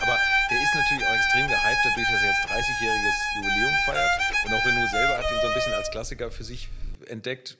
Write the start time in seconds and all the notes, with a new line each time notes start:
0.00 G5
0.48 G#5
0.99 G5
1.47 G#5
1.96 G5
2.47 G#5
3.42 G5
3.94 F5
4.19 G5
4.33 G#5
4.45 G5
4.92 F5
5.20 D#5